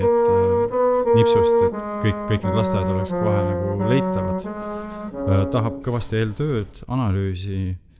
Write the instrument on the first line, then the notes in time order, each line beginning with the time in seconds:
bassoon
0.00 A#3
0.69 B3
1.04 A#3
1.71 G#3
2.42 F#3
3.08 F3
3.77 F#3
4.43 G#3
5.11 C#3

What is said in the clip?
et äh, nipsust, et kõik, kõik need lasteaiad oleks kohe nagu leitavad. Äh, tahab kõvasti eeltööd, analüüsi,